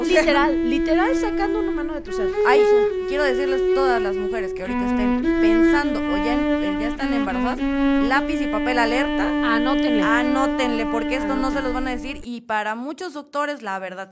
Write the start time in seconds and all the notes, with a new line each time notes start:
0.00 E4
2.06 F#4
2.32 G#4
2.89 F#4
4.66 B3
5.23 E4
5.82 D4
6.99 C#4
7.29 B3
7.58 C#4
8.12 D4